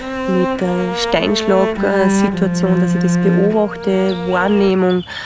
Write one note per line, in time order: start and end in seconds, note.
0.00 0.59 C4
0.59 1.17 A#3
1.17 1.76 A3
1.76 2.32 G3
2.32 3.50 F3
3.53 4.71 A#3